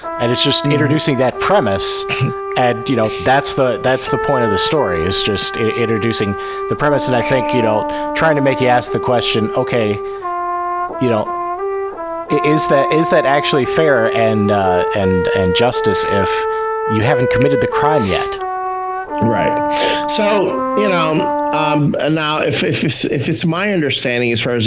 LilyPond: \new Staff \with { instrumentName = "trombone" } { \time 4/4 \tempo 4 = 88 e'2 g'2~ | g'2 a'4 g'4~ | g'2 d'2~ | d'4 g'2 f'4 |
e'8 f'8 g'8 e'8 f'2 | g'4. a'8 ais'4 a'4~ | a'4 b'4 a'8 g'8 fis'4 | d'2 c'4 d'4 | }